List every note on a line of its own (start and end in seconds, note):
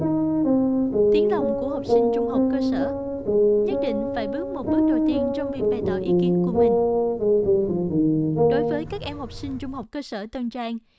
0.00 0.44 D#4
0.44 0.90 C4
0.92 1.38 G#3
1.38 1.85 C#4
1.88 2.33 A#3
2.33 2.77 C4
2.77 3.24 C#4
3.26 3.70 G#3
3.70 4.63 C#4
4.66 5.11 D#4
5.11 5.57 C#4
5.60 5.83 G#3
5.83 6.06 F#3
6.06 6.52 F3
6.54 7.19 A#3
7.19 7.42 G#3
7.44 7.67 G3
7.68 7.89 F3
7.89 8.36 D#3
8.36 8.82 A#3